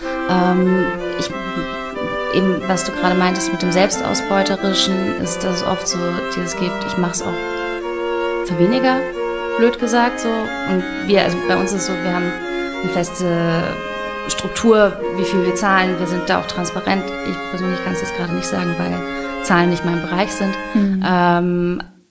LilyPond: <<
  \new Staff \with { instrumentName = "violin" } { \time 4/4 \tempo 4 = 92 c''4. d''8 e''4 d''4 | e''8 f''8 g''4 f''4 e''4 | d''4 e''2 f''4 | cis''4 c''4 cis''4 dis''4 |
f''8 fis''8 gis''4 fis''4 f''4 | dis''2. cis''4 | dis''2 f''4 g''4 | gis''4 f''4 g''4 gis''4 | }
  \new Staff \with { instrumentName = "oboe" } { \time 4/4 g'4 a'8 b'8 c''4 d''4 | c''4. b'8 a'4 g'8 a'8 | b'4 c''4 ais'4 c''4 | ais'4 a'4 ais'4 gis'4~ |
gis'4 cis''4 gis'4. ais'8 | c''2. ais'4 | gis'8 ais'8 c''4 cis''2 | dis''4 cis''8 c''8 ais'4 c''4 | }
  \new Staff \with { instrumentName = "viola" } { \time 4/4 e'4 f'4 g'2~ | g'8 f'8 e'8 d'8 c'8 d'8 e'8 f'8 | g'2. f'4~ | f'2. dis'4 |
cis'8 dis'8 f'4 dis'4 f'8 fis'8 | gis'2. f'4 | dis'4 gis'2 ais'4 | gis'2 dis'2 | }
  \new Staff \with { instrumentName = "bassoon" } { \time 4/4 c'4 f4 c'4 b4 | c'8 d'8 e'4 a4 c'4 | f4 c'4 g4 a4 | ais4 f4 ais4 c'4 |
cis'4 f8 ais8 c'4 cis'4 | gis2. ais4 | c'4 gis4 cis'4 c'8 ais8 | c'4 cis'4 dis'4 gis4 | }
>>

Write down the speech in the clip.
Ähm, ich, eben, was du gerade meintest mit dem Selbstausbeuterischen, ist das oft so, dieses gibt, ich mache es auch für weniger, blöd gesagt so. Und wir, also bei uns ist es so, wir haben eine feste Struktur, wie viel wir zahlen. Wir sind da auch transparent. Ich persönlich kann es jetzt gerade nicht sagen, weil Zahlen nicht mein Bereich sind. Mhm. Ähm,